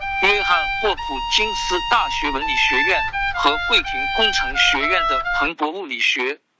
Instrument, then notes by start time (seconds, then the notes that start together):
oboe
0.00 G5
0.97 A#5
2.40 A5
3.12 G5
3.33 F5
3.84 G5
4.54 F5
4.79 E5
5.24 F5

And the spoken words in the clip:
约翰霍普金斯大学文理学院和惠廷工程学院的彭博物理学、